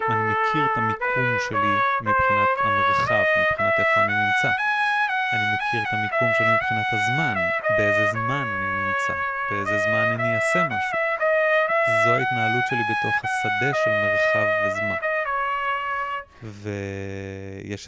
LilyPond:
\new Staff \with { instrumentName = "trumpet" } { \time 4/4 \tempo 4 = 118 a'2 b'4 cis''4 | c''4 cis''4 dis''4 e''4 | fis''4 gis''4 fis''4 gis''8 fis''8 | e''4 fis''4. e''8 dis''4 |
cis''2. dis''4 | e''4 fis''8 e''8 dis''4 e''4 | fis''4 gis''4 fis''4 dis''4~ | dis''4 e''8 dis''8 cis''2 | }